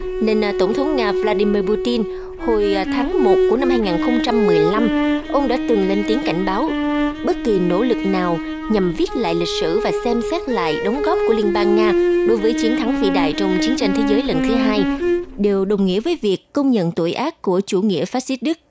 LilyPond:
\new Staff \with { instrumentName = "viola" } { \time 4/4 \tempo 4 = 126 fis'1~ | fis'4 e'8 dis'8 cis'8 fis'4 f'8 | dis'4 gis'4 d'4 dis'4~ | dis'2 d'4 dis'4~ |
dis'2. gis'4~ | gis'2 ais'4 gis'4 | f'2 dis'4 cis'4 | dis'4 cis'4 c'4 cis'8 f'8 | }